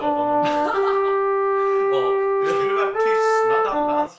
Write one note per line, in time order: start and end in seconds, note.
0.00 0.73 D4
0.73 2.94 G4
2.94 3.68 A4
3.71 4.07 D4